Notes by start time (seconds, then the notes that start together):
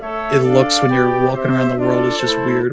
0.00 A3 A4 C#5 E5
0.44 D4 D5 F5
0.86 B3 G4 G5
1.34 C4 C5 E5
1.76 D4 F4 A4 D5
2.18 A3 E4 C5